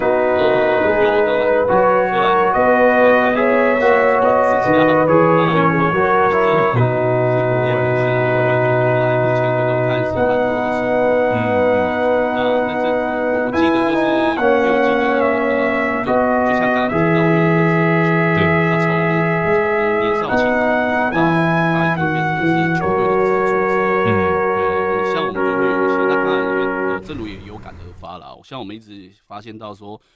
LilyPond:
<<
  \new Staff \with { instrumentName = "trumpet" } { \time 4/4 \tempo 4 = 71 b'2 cis''4 dis''4 | e''4 dis''4 cis''2 | b'1 | fis''1 |
gis''4 fis''4 e''4 dis''4 | e''1 | fis''4 gis''4 fis''4 cis''4~ | cis''2 ais'2 | }
  \new Staff \with { instrumentName = "horn" } { \time 4/4 fis'4 gis'8 b'4 ais'8 b'4 | cis''4. b'4 ais'16 gis'16 ais'4 | fis'1 | b'1~ |
b'4 cis''2 b'4~ | b'1~ | b'2. ais'4~ | ais'2 fis'2 | }
  \new Staff \with { instrumentName = "trombone" } { \time 4/4 dis'2 fis'2 | gis'8 fis'4. gis'8 cis'8 fis'8 e'8 | dis'1~ | dis'1 |
e'8 dis'8 cis'2 fis'4 | gis'1 | dis'4 e'4 fis'2~ | fis'2 cis'2 | }
  \new Staff \with { instrumentName = "tuba" } { \time 4/4 b8 ais8 gis4 fis4 b4~ | b8 ais8 b8 dis8 e4 fis4 | b,1 | b1 |
e'4 ais2 b4 | e2. gis4 | b4 e4 dis8 e8 fis4~ | fis1 | }
>>